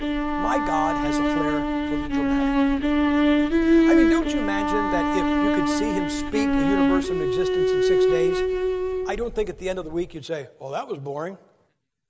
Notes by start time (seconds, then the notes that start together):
0.00 D4
2.10 C#4
2.81 D4
3.50 E4
4.23 D4
6.32 C#4
7.04 F#4